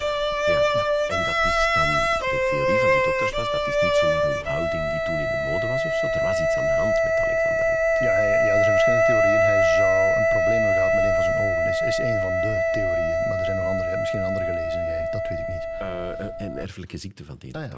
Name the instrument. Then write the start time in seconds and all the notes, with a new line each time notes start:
violin
0.00 D5
1.10 E5
2.21 C5
3.32 D5
4.44 E5